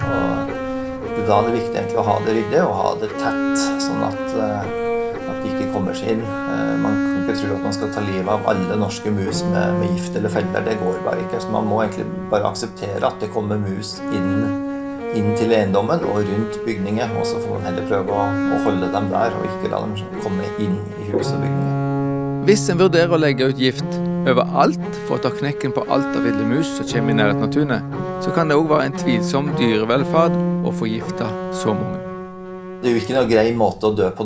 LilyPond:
\new Staff \with { instrumentName = "double bass" } { \time 4/4 \tempo 4 = 58 cis'8 c'8 ais4 gis4 cis'4 | c'8 ais8 c'4 cis'2 | ais4 f4 fis2~ | fis4. cis'4 ais4 gis8~ |
gis8 ais8 c'8 cis'4 fis4 gis8~ | gis8 cis2~ cis8 f4 | gis4 cis'4 cis4 fis4 | f8 dis8 f4 fis2 | }